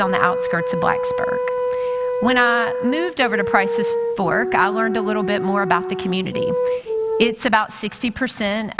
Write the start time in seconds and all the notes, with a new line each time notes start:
0.00 B4
3.19 A#4
4.20 F#4
6.31 B4
6.86 A4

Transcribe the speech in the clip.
on the outskirts of Blacksburg. When I moved over to Price's Fork, I learned a little bit more about the community. It's about 60%